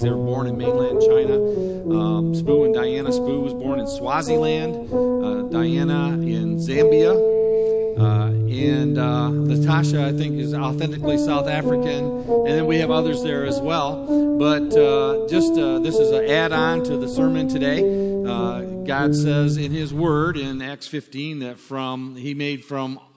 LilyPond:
\new Staff \with { instrumentName = "tuba" } { \time 4/4 \tempo 4 = 98 b,4 b8 a8 gis8 fis8 e4 | a4 b4 cis'4 ais4 | b4 e2 a4~ | a4 a,4 d2~ |
d2 d'8 cis'8 b4 | ais4 b4 cis'4 d'4 | a4 e'4 a4 b4 | c'4 g4 fis4 d4 | }